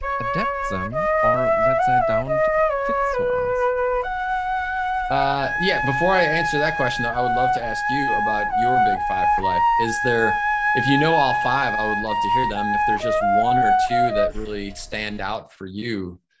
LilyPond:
\new Staff \with { instrumentName = "flute" } { \time 4/4 \tempo 4 = 134 cis''2 dis''4 e''4 | fis''8 e''8 dis''4 cis''4 b'4~ | b'4 fis''2. | gis''1 |
fis''4 gis''2 fis''4 | gis''4 ais''4 gis''2~ | gis''2. ais''4 | gis''4 dis''8 f''8 fis''4 f''8 dis''8 | }